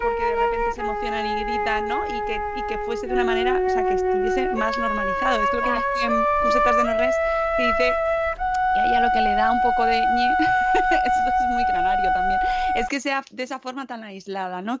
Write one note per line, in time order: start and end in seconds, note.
0.00 0.75 A#4
0.77 3.05 G#4
3.05 4.56 F#4
4.56 6.07 C#5
6.07 6.83 D5
6.83 8.35 E5
8.37 12.89 F#5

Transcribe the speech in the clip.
porque de repente se emocionan y gritan, ¿no? Y que, y que fuese de una manera, o sea, que estuviese más normalizado. Es lo que dice Cusetas de Norres, que dice que a ella lo que le da un poco de ñe, esto es muy canario también, es que sea de esa forma tan aislada, ¿no?